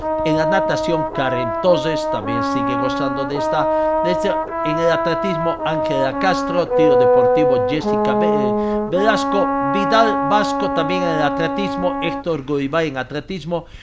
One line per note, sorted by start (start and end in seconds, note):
0.00 1.11 D#4
1.13 1.66 E4
1.66 2.21 D#4
2.22 3.33 C#4
3.36 4.47 D#4
4.47 5.58 E4
5.58 6.10 D#4
6.10 6.65 C#4
6.66 7.77 B3
7.82 8.92 G#3
8.92 12.25 C#4